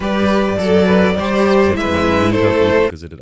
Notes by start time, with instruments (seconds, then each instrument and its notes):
0.00 cello G3, viola G4, violin B4 D5
0.57 cello F#3, viola A4, violin A4
0.85 violin B4
1.16 cello G3, viola G4, violin C5
1.73 cello G#3, viola E4, violin E5
1.79 violin B4
2.32 cello A3, violin A4 C5